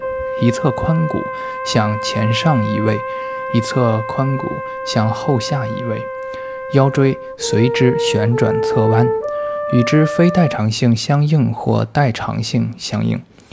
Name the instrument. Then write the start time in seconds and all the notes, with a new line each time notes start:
horn
0.00 C5
7.38 A#4
8.31 A4
9.21 D5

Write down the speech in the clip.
一侧髋骨向前上移位，一侧髋骨向后下移位。腰椎随之旋转侧弯，与之非代偿性相应或代偿性相应，